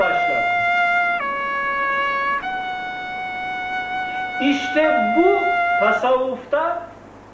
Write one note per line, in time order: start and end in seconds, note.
0.00 1.19 F5
1.19 2.39 C#5
2.42 4.82 F#5
4.82 5.99 F5